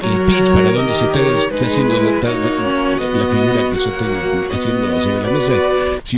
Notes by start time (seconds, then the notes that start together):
0.00 F#3 F#4 A#4 C#5
0.74 D#3 G4 D#5
1.12 C#5
1.50 G#3 D#4 G#4 B4
1.85 E4
2.23 A#3 D#4 F#4 C#5
2.63 C#4
2.98 B3 D#5
3.73 F#3 A#3 F#5
4.50 B3 D#5
5.23 F#4 B4 D5